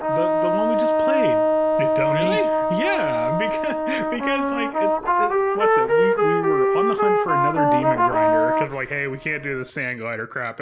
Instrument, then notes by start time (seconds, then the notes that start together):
trombone
0.00 D#4
4.19 C#4
4.73 D#4
5.06 F4
5.30 G4
5.59 A4
5.88 A#4
6.17 G#4
6.43 G4
6.97 G#4
7.28 F4
7.54 D4
7.81 D#4
7.97 F4
8.12 D#4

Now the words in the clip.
the the one we just played. You dummy. Really? Yeah, because because like it's it, what's it? We we were on the hunt for another demon grinder because we're like, hey, we can't do the sand glider crap.